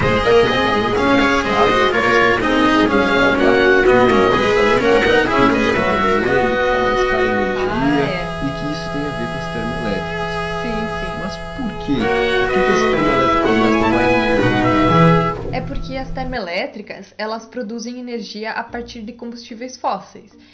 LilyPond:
<<
  \new Staff \with { instrumentName = "oboe" } { \time 4/4 \tempo 4 = 125 dis''2 f''4 dis''4 | cis''4 dis''4 f''4 fis''4 | dis''4. e''8 fis''4 e''8 dis''8 | e''4 dis''2. |
e''1~ | e''1~ | e''4 fis''4 dis''4 e''4 | fis''8 gis''16 a''16 gis''4 fis''8 e''4. | }
  \new Staff \with { instrumentName = "viola" } { \time 4/4 c''8 ais'8 gis'4. cis''8 c''4 | ais'4 gis'2 fis'4~ | fis'4 b'4 ais'4 gis'8 b'8~ | b'8 ais'8 b'2.~ |
b'1~ | b'1~ | b'4 cis''4 b'2 | cis''4 b'2. | }
  \new Staff \with { instrumentName = "cello" } { \time 4/4 gis'2~ gis'16 cis'16 gis'4 fis'8 | f'4 dis'4 cis'2 | b8 cis'8 gis'4 cis'8 dis'8 e'8 gis'8 | fis'1 |
gis'1~ | gis'1~ | gis'4 fis'2 e'4~ | e'2 dis'4 gis'4 | }
  \new Staff \with { instrumentName = "double bass" } { \time 4/4 gis8 ais8 c'8 gis8 cis'4 gis4 | ais4 c'4 cis'4 ais4 | b8 ais8 gis4 ais8 b8 cis'4 | fis4 b2. |
e1~ | e1~ | e4 ais4 b8 a8 gis4 | a4 b4 b,4 e4 | }
>>